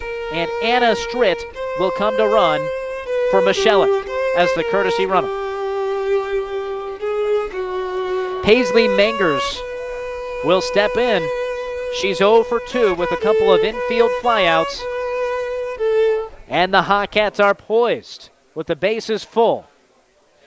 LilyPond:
\new Staff \with { instrumentName = "violin" } { \time 4/4 \tempo 4 = 118 ais'2. c''4~ | c''2 b'4 g'4 | c''4 ais'4 g'2~ | g'4.~ g'16 gis'4 fis'4~ fis'16~ |
fis'8. b'4 cis''4 b'4~ b'16~ | b'1~ | b'4 cis''8 b'8 a'4 b'4 | cis''4 b'2 a'4 | }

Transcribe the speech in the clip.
And Anna Stritt will come to run for Michelik as the courtesy runner. Paisley Mangers will step in. She's 0 for 2 with a couple of infield flyouts and the Hawkettes are poised with the bases full